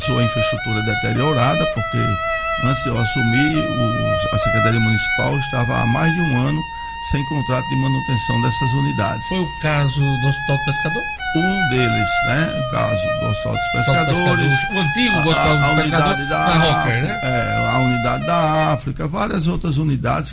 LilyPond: \new Staff \with { instrumentName = "violin" } { \time 4/4 \tempo 4 = 102 dis''4 fis''4 dis''4 e''4~ | e''4 fis''4 dis''4. e''8 | fis''4 gis''2 ais''4~ | ais''1~ |
ais''4 gis''2 fis''4 | f''4 dis''2 f''4 | g''4 gis''4 f''4 g''4~ | g''4 f''2 dis''4 | }